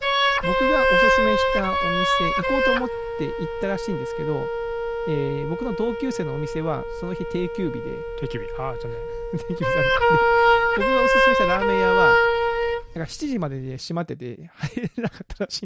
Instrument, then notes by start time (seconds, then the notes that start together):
oboe
0.01 C#5
0.42 C5
1.62 C#5
2.42 C5
2.79 A#4
9.61 C5
10.00 A#4
10.79 C5
11.60 A#4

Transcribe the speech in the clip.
僕がおすすめしたお店、行こうと思って行ったらしいんですけど、えー僕の同級生のお店は、その日定休日で、定休日。ああ、じゃあね。定休日さんね。で、僕がおすすめしたラーメン屋は、なんか7時までで閉まってて、入れなかったらしい。